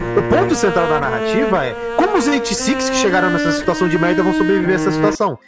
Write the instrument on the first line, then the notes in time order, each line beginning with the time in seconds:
cello
0.00 A#2
0.51 A#3
1.03 A3
1.57 A#3
2.58 C4
3.09 D4
3.63 D#4
4.64 D#3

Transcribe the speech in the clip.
O ponto central da narrativa é como os 86 que chegaram nessa situação de merda vão sobreviver a essa situação.